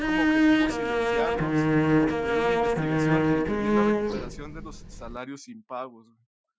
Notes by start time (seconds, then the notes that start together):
0.00 D#4
0.69 A#3
1.39 D#3
2.09 A#3
2.76 D#3
3.48 G#3